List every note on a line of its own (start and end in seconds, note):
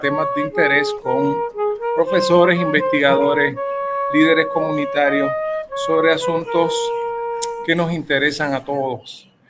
0.00 0.50 C#5
0.50 1.00 G#4
1.02 1.52 A#4
1.53 1.78 G#4
1.78 2.04 A#4
2.04 2.52 C5
2.52 2.76 C#5
2.76 3.02 C5
3.04 3.53 A#4
3.53 5.03 C#5
5.03 5.66 D#5
5.68 6.18 C#5
6.18 6.43 B4
6.45 7.71 A#4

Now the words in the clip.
temas de interés con profesores, investigadores, líderes comunitarios, sobre asuntos que nos interesan a todos.